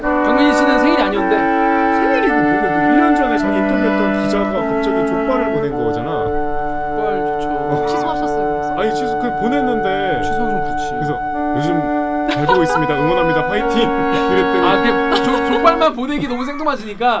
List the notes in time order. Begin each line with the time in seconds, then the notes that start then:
0.00 B3 D4 F#4 D5
1.11 C#4 E4 A4 G5
2.26 D4 F#5
3.38 G3 B4 E5
4.54 A3 C#4 A4
5.67 D3 D4 F#5
11.32 D4
12.46 B3 B4
13.56 A#3 C#4 C#5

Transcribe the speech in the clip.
강민희 씨는 생일이 아니었는데 생일이고 뭐고 그 1년 전에 자기 인터뷰했던 기자가 갑자기 족발을 보낸 거잖아. 족발 좋죠. 어. 취소하셨어요, 그래서? 아니 취소 그 보냈는데 취소하기 좀 그렇지. 그래서 요즘 잘 보고 있습니다. 응원합니다. 화이팅. 이랬더니 아, 조- 족발만 보내기 너무 생뚱맞으니까.